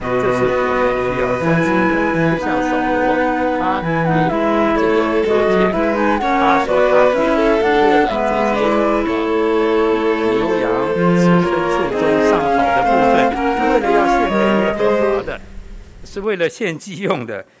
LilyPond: <<
  \new Staff \with { instrumentName = "flute" } { \time 4/4 \tempo 4 = 126 dis''2. gis''4~ | gis''4 fis''2. | gis''8 fis''8 e''4 cis''4 dis''4 | e''8 gis''8 fis''4 d''4 e''4 |
fis''4 e''4 d''4 cis''4~ | cis''2 c''2 | cis''4 dis''4 f''2 | fis''4 f''4 dis''2 | }
  \new Staff \with { instrumentName = "violin" } { \time 4/4 b'1~ | b'1~ | b'2 a'2 | b'4 cis''4 b'4. a'8~ |
a'4 b'2 a'4~ | a'1 | ais'4 gis'4. ais'8 c''4 | ais'4 gis'8 cis''4. c''4 | }
  \new Staff \with { instrumentName = "clarinet" } { \time 4/4 fis'2. e'4~ | e'4 dis'2. | e'8 dis'8 e'2 fis'4 | e'8 dis'8 cis'4 fis'4 e'4 |
d'4 b4 e'2~ | e'2. f'4~ | f'4 dis'4 cis'4 c'4 | cis'8 dis'8 f'4 ais'4 gis'8 g'8 | }
  \new Staff \with { instrumentName = "cello" } { \time 4/4 b,4 b4 b,4 e8 fis8 | gis8 e8 b2. | e4 gis4 a4 gis8 fis8 | gis4 ais4 b4 cis'4 |
d'4 gis2 a4~ | a2. f4 | ais4 c'4 cis'4 a4 | ais8 c'8 cis'4 g4 gis4 | }
>>